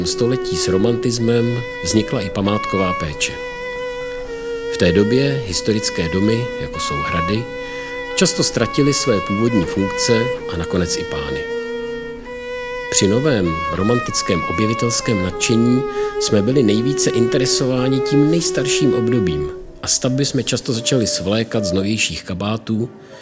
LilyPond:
\new Staff \with { instrumentName = "viola" } { \time 4/4 \tempo 4 = 98 fis'2 b'2 | cis''4 b'2 ais'4~ | ais'4 b'2 cis''4 | b'2 cis''4. b'16 ais'16 |
b'4 ais'2. | b'2 cis''8 dis''8 cis''4~ | cis''8 c''8 gis'2 fis'4~ | fis'4 gis'4 fis'2 | }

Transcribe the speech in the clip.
století s romantismem vznikla i památková péče. V té době historické domy, jako jsou hrady, často ztratily své původní funkce a nakonec i pány. Při novém romantickém objevitelském nadšení jsme byli nejvíce interesováni tím nejstarším obdobím a stavby jsme často začali svlékat z novějších kabátů,